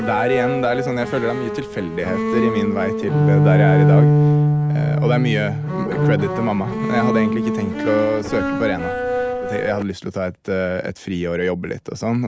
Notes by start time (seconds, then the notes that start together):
0.00 B3
1.02 G#3
2.05 A3
3.08 D3
5.67 F#3
5.94 D3
6.21 F#3
6.71 A3
7.73 D4
8.27 C#4
8.77 B3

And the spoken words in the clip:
Der igjen, det er sånn, Jeg føler det er mye tilfeldigheter i min vei til eh, der jeg er i dag. Eh, og det er mye credit til mamma. Jeg hadde egentlig ikke tenkt til å søke på Rena. Jeg hadde lyst til å ta et, eh, et friår og jobbe litt, og sånn,